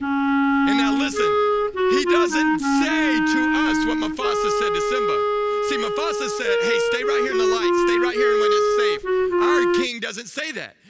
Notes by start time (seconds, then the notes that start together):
0.00 C#4
1.12 G#4
1.73 F#4
2.03 F4
2.28 D#4
2.59 C#4
2.85 D#4
4.18 G#4
6.43 A#4
6.99 G#4
7.28 F#4
7.58 F4
8.12 G#4
9.03 F#4
9.28 F4